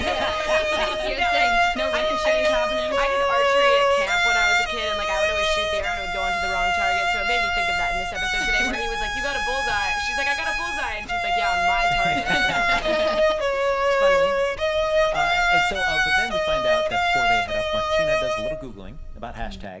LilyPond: \new Staff \with { instrumentName = "violin" } { \time 4/4 \tempo 4 = 103 dis''2 f''4 dis''4~ | dis''4 cis''2 f''4 | dis''2 f''2~ | f''2 fis''4 gis''4~ |
gis''2. f''4~ | f''4 fis''8 f''8 dis''4 cis''4~ | cis''4 dis''4 f''4 fis''4 | dis''4 f''4 dis''2 | }